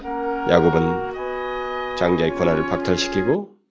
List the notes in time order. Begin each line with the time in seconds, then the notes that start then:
0.00 A#3 C#4 A#4 F#5
0.59 F#4
1.13 B3 D#5 G#5
2.25 C#4 F4 C#5
2.81 G#4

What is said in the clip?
야곱은 장자의 권한을 박탈시키고